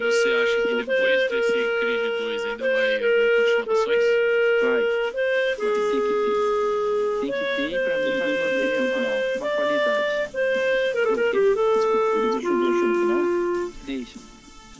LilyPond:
\new Staff \with { instrumentName = "clarinet" } { \time 4/4 \tempo 4 = 140 ais'2 c''4 ais'4~ | ais'2 c''4 ais'4~ | ais'8 a'8 ais'2. | c''4 gis'2.~ |
gis'4 cis''4 c''2~ | c''2 d''2 | c''4. ais'16 a'16 ais'8 g'8 a'4~ | a'4 f'2. | }